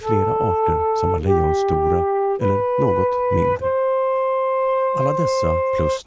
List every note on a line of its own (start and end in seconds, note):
0.00 1.20 A4
1.21 2.38 G4
2.38 3.58 B4
3.60 6.00 C5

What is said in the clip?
flera arter som var lejonstora eller något mindre. Alla dessa plus